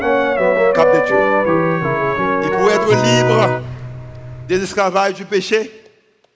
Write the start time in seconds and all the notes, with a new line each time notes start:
0.00 A#3 C#4 C#5 F#5
0.36 F#3 B3 E5
0.57 A#3
0.72 B3 D5
1.07 G3 D4 B4
1.45 E3 G4 C#5
1.81 C#3 E4 A#4
1.98 G#4
2.16 F#3 C#4 A#4
2.51 F#4
2.72 E4
2.89 B2 D#4 F#4 B4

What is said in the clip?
qui a détruit. Et pour être libre des esclavages du péché,